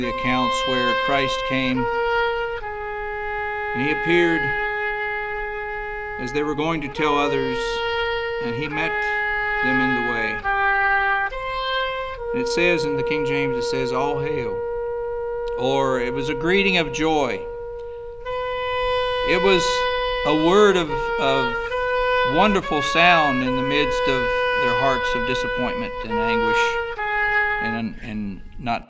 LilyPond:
\new Staff \with { instrumentName = "oboe" } { \time 4/4 \tempo 4 = 69 c''2 ais'4 gis'4~ | gis'1 | ais'2 gis'2 | g'4 c''4 ais'2~ |
ais'1~ | ais'4 b'2. | ais'4 b'4 cis''4 b'4~ | b'2 ais'4 gis'4 | }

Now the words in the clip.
the accounts where Christ came and he appeared as they were going to tell others, and he met them in the way. And it says in the King James, it says, All hail or it was a greeting of joy. It was a word of, of wonderful sound in the midst of their hearts of disappointment and anguish and, and not